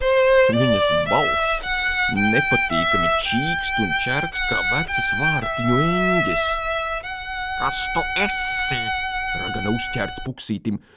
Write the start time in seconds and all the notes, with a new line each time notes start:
0.00 C5
0.52 D5
1.06 E5
1.62 F#5
2.15 G5
2.69 E5
3.24 G5
4.32 F#5
4.87 G5
5.41 E5
7.02 F#5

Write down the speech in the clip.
Viņas balss nepatīkami čīkst un čerkst kā vecas vārtiņu eņģes. Kas tu esi? Ragana uzķērts puksītim,